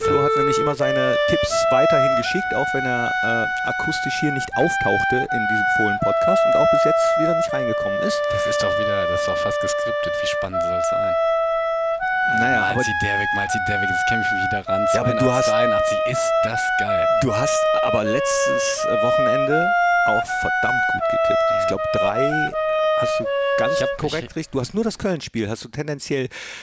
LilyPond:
\new Staff \with { instrumentName = "clarinet" } { \time 4/4 \tempo 4 = 80 a'4 d''4 e''4 fis''4~ | fis''2 g''4 fis''4 | e''2 d''2~ | d''2 e''2 |
fis''4 gis''4 fis''4. e''8 | dis''4. e''8 fis''8 e''8 dis''4 | cis''4 dis''4 f''4 fis''4 | e''4 dis''8 e''16 fis''16 dis''4 cis''4 | }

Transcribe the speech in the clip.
Flo hat nämlich immer seine Tipps weiterhin geschickt, auch wenn er äh, akustisch hier nicht auftauchte in diesem Fohlen-Podcast und auch bis jetzt wieder nicht reingekommen ist. Das ist doch wieder, das ist doch fast geskriptet. Wie spannend soll es sein? Also Naja, mal aber- sie der weg, mal sie der weg, jetzt kämpfe ich mich wieder ran. Ja, aber du hast- 82, ist das geil. Du hast aber letztes Wochenende auch verdammt gut getippt. Ich glaube, drei äh, hast du ganz Ich hab- korrekt ich- richtig. Du hast nur das Köln-Spiel, hast du tendenziell